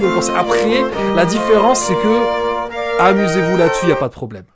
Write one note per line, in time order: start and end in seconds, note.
0.00 0.45 A3
0.00 0.45 C4
0.00 0.90 F4
0.00 0.22 F5
0.26 0.44 D#5
0.44 0.67 A#3
0.44 0.67 D5
0.69 0.91 A3
0.69 0.93 C4
0.69 0.91 C5
0.90 1.36 G3
0.90 1.34 G4
0.90 1.35 A#4
0.90 1.80 D#5
1.34 1.81 A3
1.34 2.68 F4
1.34 1.81 C5
1.80 3.14 A#3
1.80 2.70 A#4
1.80 2.70 D5
2.69 3.58 A#4
2.69 3.15 D5
2.69 3.15 F5
3.14 4.03 D#4
3.14 3.60 D#5
3.14 4.03 G5
3.58 3.81 A4
3.58 4.03 C5
3.81 4.03 G4